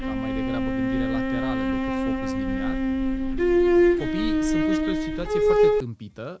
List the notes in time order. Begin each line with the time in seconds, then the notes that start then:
0.00 C4
3.38 F4
3.99 D#4
5.25 G#4